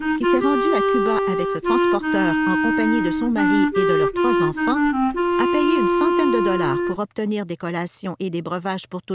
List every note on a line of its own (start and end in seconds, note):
0.00 0.18 D#4
0.20 0.40 F4
0.40 1.60 G4
1.62 1.99 F4
1.99 3.30 D#4
3.34 3.71 D4
3.71 4.12 G4
4.12 4.53 F4
4.53 4.72 D#4
4.72 4.91 D4
4.91 5.12 C4
5.13 6.95 F4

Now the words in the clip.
qui s'est rendue à Cuba avec ce transporteur en compagnie de son mari et de leurs trois enfants, a payé une centaine de dollars pour obtenir des collations et des breuvages pour tout